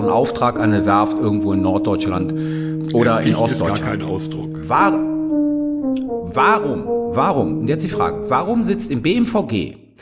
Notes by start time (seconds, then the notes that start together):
0.00 A#3
0.55 D#4
2.10 D#3
4.76 D#4
5.28 D4
5.81 C4
6.07 A#3
6.33 G#3
6.85 A#3
7.37 D#3
7.90 G#3